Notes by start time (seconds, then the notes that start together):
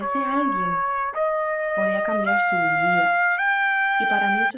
0.00 C#5
1.14 D#5
2.25 F5
3.38 G5